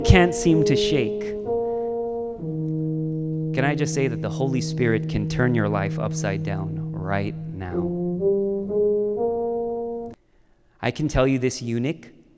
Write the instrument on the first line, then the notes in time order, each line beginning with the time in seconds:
tuba
0.00 A#3
0.48 G#3
1.45 A#3
2.38 D#3
7.72 F3
8.19 G3
8.68 G#3
9.16 A#3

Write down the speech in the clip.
can't seem to shake. Can I just say that the Holy Spirit can turn your life upside down right now? I can tell you this eunuch